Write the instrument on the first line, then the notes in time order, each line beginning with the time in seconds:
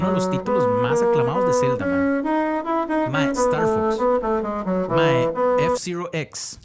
bassoon
0.00 F#3
0.45 B3
0.87 A#3
1.32 B3
1.79 C#4
2.23 D#4
2.64 E4
2.88 D#4
3.11 C#4
3.35 B3
3.55 A3
3.97 B3
4.22 A3
4.42 G#3
4.65 F#3
4.87 E3
5.34 B3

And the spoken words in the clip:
uno de los títulos más aclamados de Zelda, mae. Mae, Star Fox. Mae, F-Zero X.